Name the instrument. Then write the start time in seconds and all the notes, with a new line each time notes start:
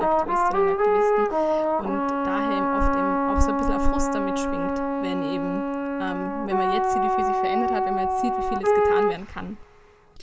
trombone
0.00 D#4
0.27 F4
0.53 G4
0.78 G#4
1.31 D#4
1.87 C#4
6.50 F#4
8.62 G#4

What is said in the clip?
Aktivistinnen und Aktivisten und daher eben oft eben auch so ein bisschen ein Frust damit schwingt, wenn eben ähm, wenn man jetzt sieht, wie viel sich verändert hat, wenn man jetzt sieht, wie viel jetzt getan werden kann. Ich